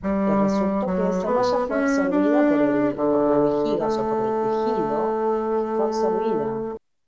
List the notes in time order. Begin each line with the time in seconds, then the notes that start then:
0.02 G3
0.86 F#3
1.25 B3
1.68 C#4
2.10 D4
2.96 D3
3.79 A3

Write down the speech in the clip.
Y resultó que esa malla fue absorbida por, el, por la vejiga, o sea, por el tejido, fue absorbida.